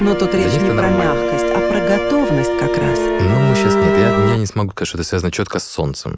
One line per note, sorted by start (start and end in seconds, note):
0.00 2.20 A#3
0.00 2.75 A#3
0.00 2.18 F4
0.00 3.27 D5
2.19 3.28 F4
2.19 4.37 A#4
2.75 3.29 A3
3.27 4.37 G3
3.27 4.37 G4
3.27 4.36 E5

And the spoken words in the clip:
Но тут речь не про мягкость, а про готовность как раз. Ну, мы сейчас нет, я, я не смогу сказать, что это связано четко с солнцем,